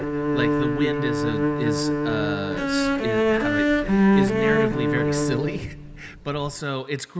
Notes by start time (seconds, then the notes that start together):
0.00 D3
2.57 C#4
2.99 A3
3.40 D4
3.87 G3
4.28 A3
4.71 D3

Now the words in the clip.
Like the wind Mhm. is a is uh is how do I is narratively very silly, but also it's hmm.